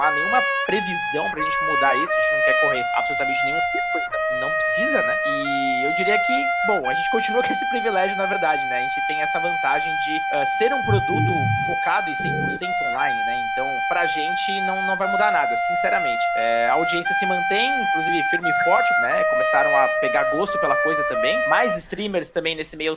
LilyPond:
\new Staff \with { instrumentName = "trumpet" } { \time 4/4 \tempo 4 = 88 cis''4 gis''4 cis''4 dis''4 | f''2 dis''2 | f''2 g''2~ | g''1~ |
g''2~ g''8 f''8 g''4~ | g''2 f''2~ | f''4 g''2 f''4 | dis''2 d''4 dis''4 | }